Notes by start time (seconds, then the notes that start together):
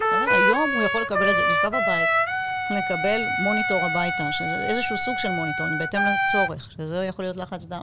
0.00 A4
0.26 B4
0.53 C#5
1.13 D5
1.72 E5
2.26 F#5
5.95 G5